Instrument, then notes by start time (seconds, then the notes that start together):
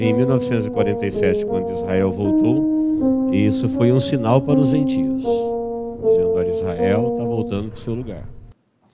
tuba
0.00 B3
0.74 A#3
1.13 G#3
1.47 A#3
2.23 D#4
3.00 C4
3.73 C#4
4.48 C4
5.24 A#3
6.02 A3
6.76 A#3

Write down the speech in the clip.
em 1947, quando Israel voltou, isso foi um sinal para os gentios, dizendo: olha, Israel está voltando para o seu lugar.